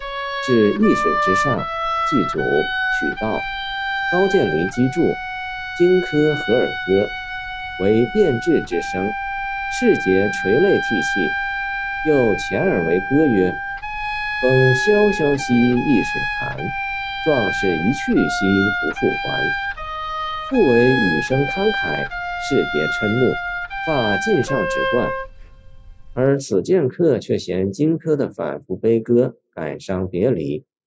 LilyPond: \new Staff \with { instrumentName = "oboe" } { \time 4/4 \tempo 4 = 76 cis''4 d''4 e''4 fis''4 | g''2 fis''2~ | fis''2. g''4~ | g''1~ |
g''4. gis''2 g''8 | gis''4 g''2 f''4 | g''4 dis''4 gis''4 g''4 | f''2 g''4 c''4 | }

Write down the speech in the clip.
至易水之上，祭祖取道，高渐离击筑，荆轲和尔歌，为变质之声，士节垂泪涕泣，又前耳为歌曰：“风萧萧兮易水寒，壮士一去兮不复还。”复为雨声慷慨，士节瞠目，发尽上指冠。而此剑客却嫌荆轲的反复悲歌、感伤别离，